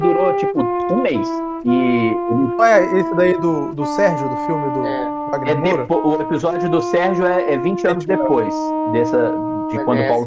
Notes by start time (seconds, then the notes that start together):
0.00 G4
0.53 F4
1.09 E4
1.63 F4
2.68 E4
3.74 D4
5.87 D#4
6.44 F4
8.04 D#4